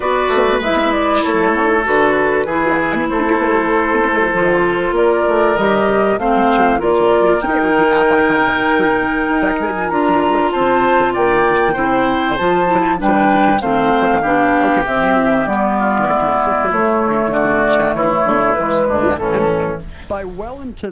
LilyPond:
<<
  \new Staff \with { instrumentName = "flute" } { \time 4/4 \tempo 4 = 97 d''4 e''8 d''8 cis''4 b'4~ | b'4 c''2. | d''4 dis''4 f''4 d''4 | g''2.~ g''8 gis''8 |
ais''4 a''4 g''2 | a''4 g''4 f''2 | e''4 d''2 cis''4 | d''4 cis''4 b'4 a'4 | }
  \new Staff \with { instrumentName = "oboe" } { \time 4/4 b'2 a'2 | gis'4 a'2. | ais'2 c''4 ais'4~ | ais'1~ |
ais'4 c''4 d''4 c''4~ | c''4 b'4 c''4 g'4~ | g'4. f'8 e'2 | fis'4 e'4. d'8 cis'4 | }
  \new Staff \with { instrumentName = "clarinet" } { \time 4/4 fis'4 e'2 fis'4 | e'2. f'4~ | f'4 g'4 c'4 f'4 | dis'1 |
f'2. e'4 | f'8 e'8 d'4 c'4 d'4 | c'4 b2 a4~ | a2 gis4 e4 | }
  \new Staff \with { instrumentName = "bassoon" } { \time 4/4 b8 a8 gis4 a4 d4 | e4 a2 f4 | ais8 a8 g4 a4 ais4 | dis2. dis'4 |
d'4 c'4 ais4 c'4 | f4 g4 a4 b4 | c'4 g4 gis4 a4 | d4 e8 d8 e8 d,8 a,4 | }
>>